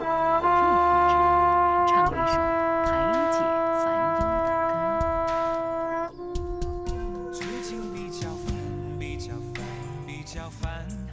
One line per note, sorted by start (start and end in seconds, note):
0.00 0.42 E4
0.42 2.11 F4
2.12 6.11 E4
6.11 10.33 F4